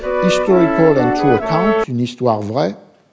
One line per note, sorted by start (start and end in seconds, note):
0.00 0.48 B3
0.00 0.46 F#4
0.00 0.45 B4
0.00 0.47 D5
0.45 0.93 C#4
0.45 0.93 E4
0.45 1.15 A4
0.45 0.94 E5
0.93 1.39 D4
0.93 1.16 F#4
0.93 1.39 F#5
1.16 1.39 G#4
1.16 1.40 B4
1.39 1.84 A3
1.39 1.84 A4
1.39 1.84 C#5
1.39 1.84 E5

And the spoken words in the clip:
Historical and True Account, une histoire vraie,